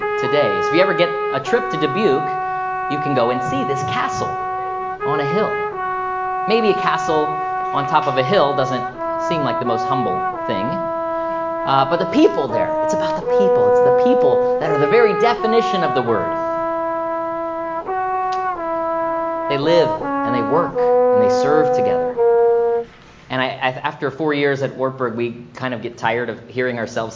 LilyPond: \new Staff \with { instrumentName = "trombone" } { \time 4/4 \tempo 4 = 84 gis'2 fis'2~ | fis'2. gis'4 | fis'1~ | fis'8 e'4 fis'4 e'4.~ |
e'4. dis'4 b4.~ | b8 gis'4 fis'4 e'4.~ | e'4 fis'4 e'4. dis'8 | cis'4 b2 ais4 | }